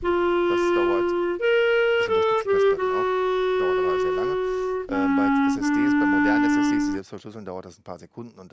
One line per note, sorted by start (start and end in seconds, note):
0.02 1.39 F4
1.39 2.07 A#4
2.07 2.42 A4
2.45 2.76 G4
2.76 4.85 F#4
4.88 5.58 C#4
5.58 6.98 D4